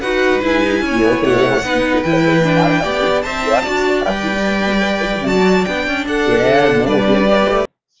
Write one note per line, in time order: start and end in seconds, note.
0.00 0.42 D#4
0.00 0.41 F#4
0.00 0.81 B4
0.00 0.40 F#5
0.41 1.62 E4
0.41 0.62 E4
0.41 1.24 G#5
0.63 0.81 D#4
0.81 1.01 C#4
0.81 1.64 C#5
1.03 1.23 B3
1.24 1.62 A3
1.24 2.02 F#5
1.62 2.03 B3
1.62 2.04 D#4
1.62 2.82 B4
2.02 2.84 E3
2.02 2.42 E4
2.02 3.21 G5
2.42 2.82 D4
2.82 3.24 B3
2.82 3.23 G4
2.82 3.22 D5
3.21 3.65 C4
3.21 3.63 C5
3.21 3.62 E5
3.21 4.02 A5
3.62 4.06 D4
3.62 4.04 F#4
3.62 6.04 D5
4.04 5.24 G3
4.04 5.24 B4
4.04 5.26 G5
5.24 5.65 F#3
5.24 5.65 F#4
5.24 5.64 A5
5.64 5.87 B3
5.64 7.28 D4
5.64 6.04 G5
5.87 6.05 C#4
6.05 6.46 D4
6.05 6.87 A4
6.05 6.86 F#5
6.46 6.85 D3
6.85 7.46 G3
6.85 7.65 B4
6.85 7.65 D5
7.29 7.65 G4
7.48 7.65 A3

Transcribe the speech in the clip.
E, e, outro erro, assim, que também me marca muito, e eu acho que isso é para a vida, assim, eu diria para todo mundo, que é não ouvir a minha mãe.